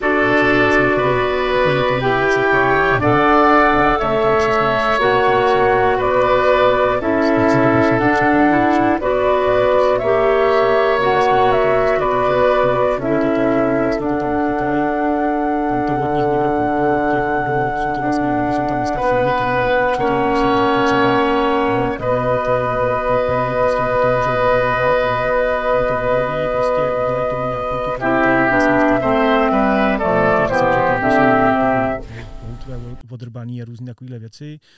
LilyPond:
<<
  \new Staff \with { instrumentName = "flute" } { \time 4/4 \tempo 4 = 60 d''2 g''4 fis''4 | e''4 fis''4 d''4 e''4 | fis''4 d''4 e''4 fis''8 e''8 | d''4 e''4 fis''2~ |
fis''1~ | fis''2 dis''2~ | dis''1 | e''2 d''8 c''8 e''4 | }
  \new Staff \with { instrumentName = "oboe" } { \time 4/4 a'4 b'4. cis''8 d''4 | cis''2 b'4 a'4~ | a'4 b'4 cis''2 | b'4 a'2.~ |
a'2. b'4 | cis''2 b'2~ | b'1 | g'4 c''8 b'8 a'8 g'4. | }
  \new Staff \with { instrumentName = "clarinet" } { \time 4/4 fis'2 g'4 a'4~ | a'4 fis'2 e'4 | d'8 e'8 fis'4 g'4 fis'4~ | fis'4 e'4 d'2~ |
d'1 | cis'2 fis'2~ | fis'1 | e'8 d'8 c'4 a8 b8 c'4 | }
  \new Staff \with { instrumentName = "bassoon" } { \time 4/4 d'4 b4 e'4 d'4 | a4 ais4 b4 cis'4 | d'4 b4 ais2 | b4 cis'4 d'2 |
d2 d'4 b4 | ais2 b2~ | b1 | c'8 b8 a8 g8 f8 e8 d8 c8 | }
>>